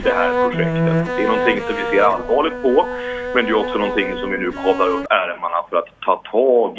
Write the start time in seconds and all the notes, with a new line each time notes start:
0.03 B3
0.53 E3
1.05 B3
1.57 A#3
2.12 B3
4.52 C#4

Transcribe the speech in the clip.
det här projektet. Det är någonting som vi ser allvarligt på, men det är också någonting som vi nu kavlar upp ärmarna för att ta tag